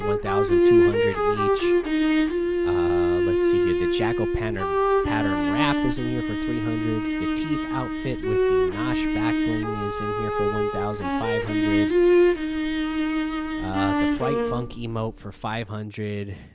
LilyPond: \new Staff \with { instrumentName = "viola" } { \time 4/4 \tempo 4 = 131 gis'8 g'8 f'4 ais'8 gis'8 g'8 f'8 | dis'4 f'2.~ | f'2 g'4 d'4~ | d'4 dis'2.~ |
dis'2 fis'4 dis'4~ | dis'4 gis'2. | cis'8 ais'8 dis'4 f'4 dis'4~ | dis'2 d'4 ais4 | }